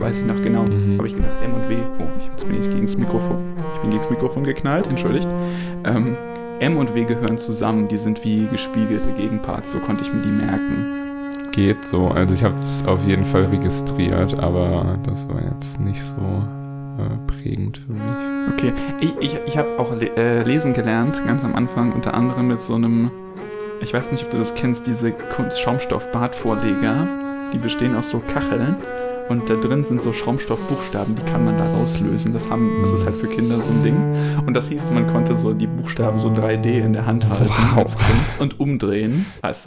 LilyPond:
\new Staff \with { instrumentName = "double bass" } { \time 4/4 \tempo 4 = 50 g4 c'4 g8 f8 dis4 | f4 ais2 c'4 | cis'2 cis2~ | cis2. cis'4 |
ais4 b8 cis'8 fis4. gis8 | ais4 b4 cis'4 d'8 cis'8 | b8 a8 gis8 fis8 e4 a4 | d4 e4 a,2 | }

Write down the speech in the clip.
weiß ich noch genau, Mhm. habe ich gedacht, M und W, oh, ich- jetzt bin ich gegens Mikrofon, ich bin gegens Mikrofon geknallt, entschuldigt. Ähm, M und W gehören zusammen, die sind wie gespiegelte Gegenparts, so konnte ich mir die merken. Geht so. Also ich habe es auf jeden Fall registriert, aber das war jetzt nicht so äh, prägend für mich. Okay, ich, ich, ich habe auch le äh, lesen gelernt, ganz am Anfang, unter anderem mit so einem, ich weiß nicht, ob du das kennst, diese Schaumstoff-Bartvorleger, die bestehen aus so Kacheln und da drin sind so Schaumstoffbuchstaben, die kann man da rauslösen. Das haben, das ist halt für Kinder so ein Ding. Und das hieß, man konnte so die Buchstaben so 3D in der Hand halten Wow. und umdrehen, weißt